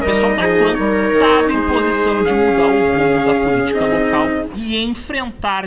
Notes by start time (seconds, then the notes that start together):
0.00 G3 D#4 A#4 D#5
0.37 F3 G#4
0.74 G3 A#4 C#5
1.11 D#3
1.49 G#3 G#4 C5
2.24 C#4 F5
3.72 C4 D#4 D#5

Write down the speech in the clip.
pessoal da clã, estava em posição de mudar o rumo da política local e enfrentar